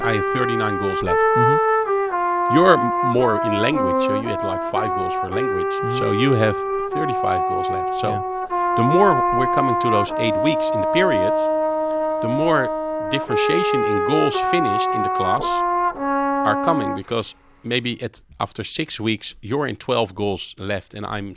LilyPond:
\new Staff \with { instrumentName = "trombone" } { \time 4/4 \tempo 4 = 113 g'2 a'4. g'8 | f'2 e'4 c'4 | e'4 fis'4 g'2~ | g'4 fis'2. |
f'2. dis'4~ | dis'1~ | dis'4 gis'2 fis'4~ | fis'4 f'4 cis'2 | }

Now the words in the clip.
I have 39 goals left. Mm-hmm. You're more in language, so you had like five goals for language. Mhm. So you have 35 goals left. So Yeah. the more we're coming to those eight weeks in the period, the more differentiation in goals finished in the class are coming because maybe at after six weeks you're in 12 goals left and I'm